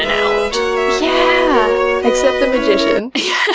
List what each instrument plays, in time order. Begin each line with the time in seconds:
0.00 bassoon G#3, horn G#4, viola B4, violin E5
0.50 bassoon A#3, horn F#4, viola C#5, violin F#5
0.76 violin E5
1.01 bassoon B3, viola B4, violin D#5
1.51 bassoon A#3, viola A#4, violin C#5
1.76 viola C#5
2.01 bassoon B3, viola B4, violin D#5
2.51 bassoon C#4, horn E4, violin C#5
2.78 viola A#4